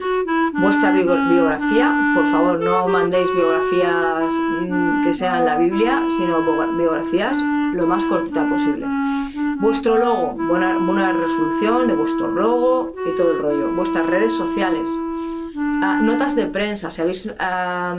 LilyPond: \new Staff \with { instrumentName = "clarinet" } { \time 4/4 \tempo 4 = 116 fis'8 e'8 d'4 cis'4 d'4~ | d'4 a'8 g'8 fis'2 | e'4 d'4 b4 e'4~ | e'2 d'4 e'4 |
d'4 cis'4 d'8 cis'8 b4 | e'1~ | e'4 fis'4 e'2~ | e'2 d'2 | }